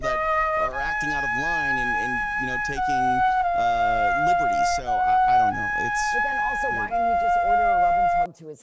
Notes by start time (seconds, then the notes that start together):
0.01 D#5
0.72 G#5
2.75 F#5
3.42 F5
4.84 F#5
5.50 G#5
6.90 F5